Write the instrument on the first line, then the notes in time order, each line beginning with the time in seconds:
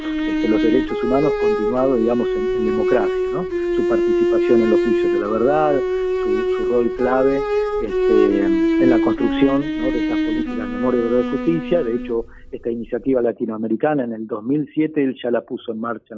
viola
0.00 D#4
0.88 G#4
1.77 F#4
3.50 F4
5.24 F#4
6.99 G#4
7.89 F#4
8.30 E4
9.17 C#4
9.60 D#4
10.45 B3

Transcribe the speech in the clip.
este, los derechos humanos continuado, digamos, en, democracia, ¿no? Su participación en los juicios de la verdad, su, su rol clave este, en la construcción ¿no? de estas políticas de memoria, verdad y justicia. De hecho, esta iniciativa latinoamericana en el 2007 él ya la puso en marcha en